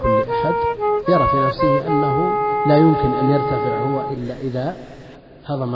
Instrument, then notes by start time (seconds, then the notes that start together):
saxophone
0.00 C5
0.26 A#4
0.76 G#4
1.03 C#5
1.57 C5
1.83 G#4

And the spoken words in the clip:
كل أحد. يرى في نفسه أنه لا يمكن أن يرتفع هو إلا إذا هضم